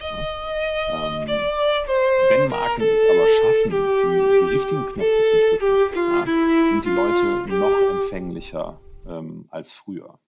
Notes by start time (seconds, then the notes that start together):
0.00 D#5
1.27 D5
1.87 C5
2.50 A#4
2.79 A4
3.70 G4
4.99 A4
5.60 G4
5.95 F4
6.26 E4
6.84 F4
7.49 G4